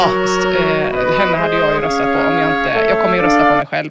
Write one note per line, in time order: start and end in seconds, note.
0.00 0.89 F#3
0.00 1.35 F#4
0.00 0.90 A#4
0.00 0.91 C#5
0.89 1.35 B3
0.89 1.35 B4
0.89 1.80 D#5
1.35 1.83 G#3
1.35 2.71 G#4
1.35 1.81 C5
1.80 2.72 C#4
1.80 3.17 C#5
1.80 2.71 F5
2.71 3.17 A3
2.71 3.62 A4
2.71 3.18 E5
3.17 3.62 D4
3.17 3.62 D5
3.17 3.62 F5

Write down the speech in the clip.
S- Eh, henne hade jag ju röstat på om jag inte... Jag kommer ju rösta på mig själv.